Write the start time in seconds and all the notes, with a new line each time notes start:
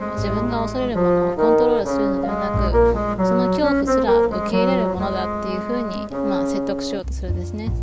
0.00 G#3
0.94 F3
1.36 D#3
1.84 C#3
2.26 G#3
2.71 A#3
2.93 G#3
3.17 F#3
3.61 C#4
3.86 C4
4.06 A#3
4.30 G#3
4.51 F#3
4.98 G#3
6.09 C#3